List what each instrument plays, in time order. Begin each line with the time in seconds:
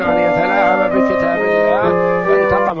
0.00 tuba B3, trombone D4, horn D5, trumpet F5
0.89 trombone C4, tuba C4, trumpet D#5
1.33 tuba G#3, trombone D#4, horn C5
1.81 tuba F3, trombone G#4, trumpet D5
2.23 tuba G3, trombone G4, horn B4
2.49 trombone F4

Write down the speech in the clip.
أن يتلاعب بكتاب الله فانتقم